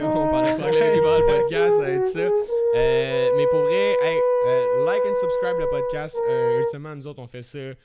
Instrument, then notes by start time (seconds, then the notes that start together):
horn
0.00 D#4
0.63 A#4
1.52 G#4
1.83 F#4
2.14 G#4
2.48 A#4
3.08 B4
6.13 A#4